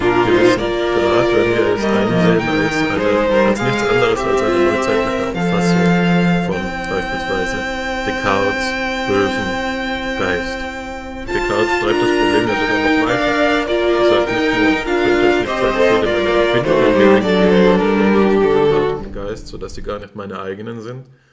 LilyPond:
<<
  \new Staff \with { instrumentName = "violin" } { \time 4/4 \tempo 4 = 101 ais'8 c''8 d''2 dis''4 | g''4 c''4 f''4 e''4~ | e''4 f''2 g''4~ | g''1~ |
g''2. a''4 | ais''4 g''4 f''4 d''4 | g''4 f''4 dis''4 d''4 | c''4 d''8 c''8 ais'4 a'4 | }
  \new Staff \with { instrumentName = "violin" } { \time 4/4 f'4 ais'2.~ | ais'4 gis'8 ais'8 c''2~ | c''1~ | c''1~ |
c''1 | ais'2 d''4 ais'4~ | ais'2 c''4 f'4 | fis'8 g'8 a'4. g'4 fis'8 | }
  \new Staff \with { instrumentName = "viola" } { \time 4/4 d'8 dis'8 f'2 ais4 | dis'2 gis'4 g'8 f'8 | g'16 a'16 ais'8 a'2 e'4~ | e'1~ |
e'2. f'4~ | f'4 dis'4 ais'4 f'4 | dis'4 f'4 g'8 a'8 ais'4 | dis'4 d'2. | }
  \new Staff \with { instrumentName = "cello" } { \time 4/4 ais,4 ais4. gis8 g8 f8 | dis4 gis8 g8 gis8 ais8 c'4~ | c'4 f2 c'4~ | c'1~ |
c'2. f'4 | d'4 dis'4 d'4 ais4 | dis'4 d'4 c'4 ais4 | a8 g8 fis4 g4 d4 | }
>>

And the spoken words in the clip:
gewissen Grad, wenn wir es einsehen als, eine, als nichts anderes als eine neuzeitliche Auffassung von beispielsweise Descartes bösen Geist. Descartes treibt das Problem ja sogar noch weiter. Er sagt nicht nur, könnte es nicht sein, dass jede meiner Empfindungen mir eingegeben wird von diesem bösartigen Geist, sodass sie gar nicht meine eigenen sind,